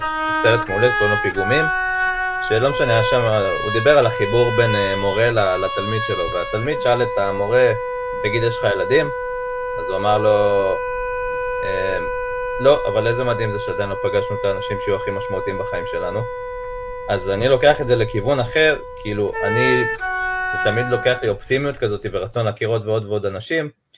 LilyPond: \new Staff \with { instrumentName = "oboe" } { \time 4/4 \tempo 4 = 90 dis'4 gis'4 fis'2 | b'4 cis''4 b'2 | cis''2 b'2~ | b'1~ |
b'1~ | b'1~ | b'1~ | b'4 a'4 fis'2 | }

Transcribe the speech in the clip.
סרט מעולה, קוראים לו פיגומים, שלא משנה, שם, הוא דיבר על החיבור בין אה, מורה לתלמיד שלו, והתלמיד שאל את המורה, תגיד, יש לך ילדים? אז הוא אמר לו, אה, לא, אבל איזה מדהים זה שעדיין לא פגשנו את האנשים שיהיו הכי משמעותיים בחיים שלנו. אז אני לוקח את זה לכיוון אחר, כאילו, אני, זה תמיד לוקח לי אופטימיות כזאת ורצון להכיר עוד ועוד ועוד אנשים,